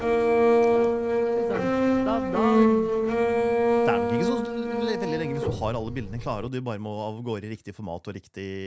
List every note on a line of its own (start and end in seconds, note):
0.00 1.56 A#3
1.57 2.34 C4
2.34 3.09 A3
3.09 5.43 A#3